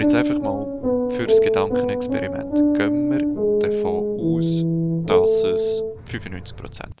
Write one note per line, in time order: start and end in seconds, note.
0.00 0.40 D4
0.40 0.82 C#4
0.83 1.25 B3
1.26 1.69 A3
1.70 2.09 B3
2.09 2.50 C#4
2.50 3.35 D4
3.36 4.19 G#3
4.19 5.04 E3
5.07 5.92 A3